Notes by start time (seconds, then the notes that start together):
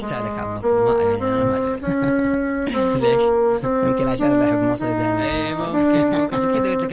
0.00 G#3
0.61 A#3
1.18 C4
1.81 C#4
2.72 C4
2.99 A#3
3.61 C4
4.18 D4
4.79 D#4
5.72 D4
6.30 C4